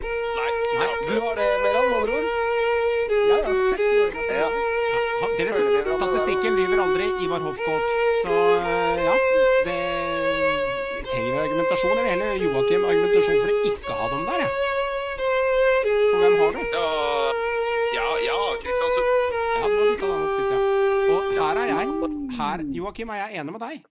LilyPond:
\new Staff \with { instrumentName = "violin" } { \time 4/4 \tempo 4 = 87 ais'2 b'4 ais'4~ | ais'8 gis'8 fis'8 gis'8 ais'2 | gis'8 fis'2~ fis'8 ais'4 | gis'8 ais'8 c''4 cis''2 |
c''2 gis'2 | cis''2 c''4 gis'4 | ais'2. b'4 | ais'8 gis'8 g'2. | }